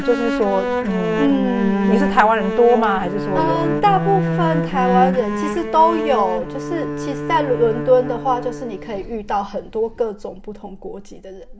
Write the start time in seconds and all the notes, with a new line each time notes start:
0.00 C#4
0.42 B3
0.86 A3
1.29 G3
2.14 A3
3.03 D3
3.83 E3
4.71 F#3
5.16 G#3
5.57 A3
6.41 D3